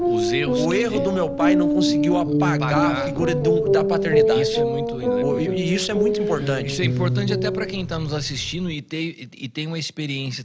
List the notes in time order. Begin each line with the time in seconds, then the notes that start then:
0.00 F4
0.45 B3
0.93 C#4
1.38 D4
2.25 D3
2.72 D4
2.94 C#4
3.19 B3
3.42 A3
3.65 G3
4.10 A3
4.54 A#3
5.02 B3
5.44 F#3
5.93 G#3
6.38 C#3
6.82 B2
7.27 F#3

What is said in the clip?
Os erros. O erro ele... do meu pai não conseguiu apagar, apagar. a figura do, da paternidade. Isso é muito. É e isso é muito importante. Isso é importante até para quem está nos assistindo e tem, e tem uma experiência